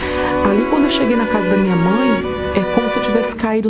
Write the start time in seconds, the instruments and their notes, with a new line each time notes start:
0.00 cello B3, viola D4, violin F#4 B4
0.54 cello C#4, viola E4
1.09 cello D4, viola F#4, violin B4
1.64 cello C#4, violin A#4 C#5
2.21 cello B3, violin B4 D5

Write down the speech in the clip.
Ali, quando eu cheguei na casa da minha mãe, é como se eu tivesse caído